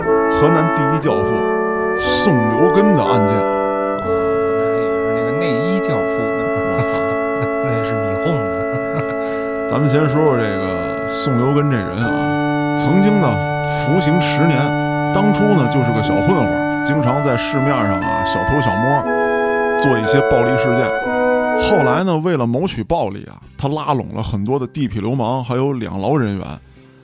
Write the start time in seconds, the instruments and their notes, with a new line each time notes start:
0.00 tuba A3, trombone C#4, horn E4, trumpet A4
1.02 tuba F#3, trombone A3, horn F#4, trumpet D5
2.01 tuba B3, trombone D4
2.56 tuba A3
3.02 tuba G3, horn B4, trumpet E5
4.03 tuba A3, trombone C#4, horn A4
11.99 tuba D3, trombone D4, trumpet F#5
16.04 tuba D4
17.04 trumpet E5
18.01 tuba C#4, trombone E4, trumpet A5
19.02 tuba B3, horn G#4, trumpet G#5
20.02 tuba A3, horn C#5, trumpet F#5
21.02 tuba B3, trombone D#4, horn B4
21.51 horn A4